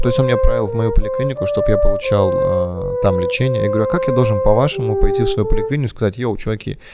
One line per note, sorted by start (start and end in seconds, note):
0.00 0.65 C5
0.65 0.98 A#4
1.00 1.34 C5
1.35 2.02 D5
2.02 2.70 C5
2.73 3.37 B4
3.37 4.71 C5
4.71 5.38 G4
5.40 5.71 A4